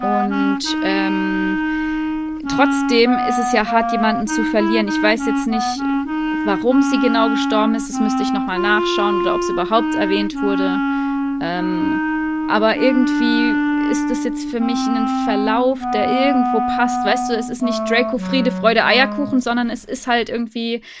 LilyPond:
\new Staff \with { instrumentName = "clarinet" } { \time 4/4 \tempo 4 = 99 b8 cis'8 dis'2. | cis'4 b4 ais4 dis'8 e'8 | dis'8 cis'8 b8 cis'8 dis'4 cis'4~ | cis'4 c'4 f'2 |
dis'4 cis'2 dis'4~ | dis'4 d'2. | c'2 b2~ | b4 a4 fis4 gis4 | }